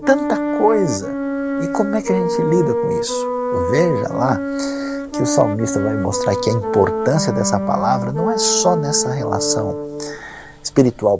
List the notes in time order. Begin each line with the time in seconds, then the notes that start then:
0.00 D4
1.00 C#4
2.04 A#3
3.05 B3
4.06 C#4
5.11 D4
5.57 C#4
6.09 B3
6.60 A3
7.11 G3
8.13 A3
9.13 D3